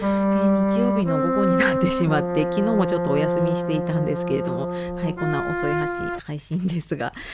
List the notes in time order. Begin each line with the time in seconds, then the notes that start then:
0.00 G3
1.04 C4
2.05 F3
5.16 F4